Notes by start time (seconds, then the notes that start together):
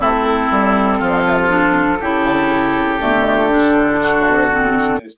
0.00 A3 C4 E4 A4
0.50 G3
0.98 F3 F4
1.48 D4
2.00 C#3 E4 G4
2.99 D3 A3
3.50 D4
4.01 F#4
4.50 C4